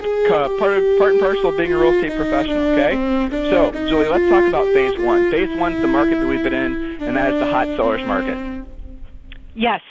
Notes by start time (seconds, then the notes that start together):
0.00 G#4
0.44 G4
1.64 F4
2.08 D#4
2.48 D4
2.89 C4
3.31 D4
3.73 D#4
4.13 F4
4.54 G4
4.96 F4
5.35 E4
6.99 D4
7.80 C4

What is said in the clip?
part of, part and parcel of being a real estate professional. Okay. So, Julie, let's talk about phase one. Phase one is the market that we've been in, and that is the hot sellers market. Yes,